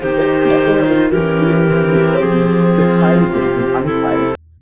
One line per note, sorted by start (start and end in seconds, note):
0.00 1.11 D#3
0.00 1.11 D#4
0.00 0.84 G4
0.00 1.09 C5
0.85 1.12 F4
1.10 2.21 E3
1.10 1.68 C#4
1.10 2.75 G4
1.10 2.19 A#4
1.68 4.35 C4
2.19 3.29 F3
2.19 3.28 G#4
2.76 3.85 F4
3.29 4.35 C3
3.29 3.83 G4
3.83 4.35 E4
3.83 4.35 A4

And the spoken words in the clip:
Die Wegzugsteuer ja. betrifft eben die ähm, Beteiligung, den Anteil